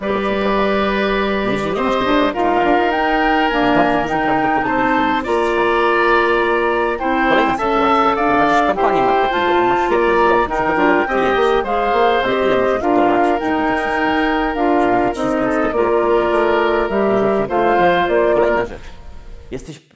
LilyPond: <<
  \new Staff \with { instrumentName = "flute" } { \time 4/4 \tempo 4 = 103 d''2. dis''4 | f''4 g''4 gis''4 g''4 | a''4 ais''2. | g''4 a''4 f''4 g''4 |
a''4 ais''4 g''2 | f''4 dis''4 f''4 g''4~ | g''4 f''4 dis''4 d''4~ | d''4 e''4 f''4 d''4 | }
  \new Staff \with { instrumentName = "oboe" } { \time 4/4 b'2. c''4 | ais'1 | c''4 d''2. | c''4 e''4 d''4 c''4~ |
c''4 d''4 ais'4 dis''4 | c''2 ais'2~ | ais'2~ ais'8 a'8 ais'4~ | ais'2 c''4. ais'8 | }
  \new Staff \with { instrumentName = "clarinet" } { \time 4/4 g'1 | f'4 dis'4 ais4 dis'4~ | dis'4 f'2. | e'4 a'2 g'4 |
f'2 dis'8 f'8 g'4 | gis'4 g'4 f'4 dis'4~ | dis'4 f'4 dis'4 f'4~ | f'4 g'4 f'2 | }
  \new Staff \with { instrumentName = "bassoon" } { \time 4/4 g2. c'8 d'8 | dis'8 d'16 dis'4~ dis'16 d'4 dis'4 | c'4 ais2. | c'4 cis'4 d'4 e'4 |
f'4 ais4 dis'8 d'8 c'8 ais8 | gis8 ais8 c'4 d'4 dis'4~ | dis'4 d'4 c'4 ais4 | a4 g4 a8 f8 ais4 | }
>>